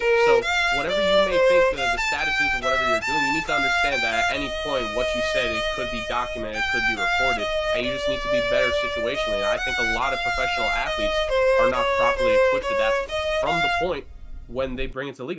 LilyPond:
\new Staff \with { instrumentName = "violin" } { \time 4/4 \tempo 4 = 138 ais'4 f''4 d''4 c''4 | f''8 a''8 g''4 e''4 a''4 | f''4 g''8 f''8 dis''2~ | dis''2. g''4 |
f''4 dis''4 d''2~ | d''4 dis''4 fis''4 f''4~ | f''4 dis''4 c''4 cis''4 | c''4 cis''4 dis''4 f''4 | }